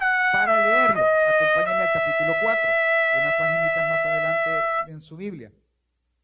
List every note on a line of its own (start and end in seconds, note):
0.00 0.46 F#5
0.46 0.94 E5
0.95 1.66 D#5
1.66 4.87 E5